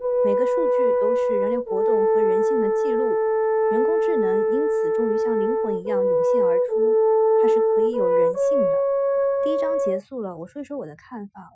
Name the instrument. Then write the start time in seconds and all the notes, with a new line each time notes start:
horn
0.00 B4
1.66 A4
5.85 B4
6.68 A4
7.93 B4
8.34 C#5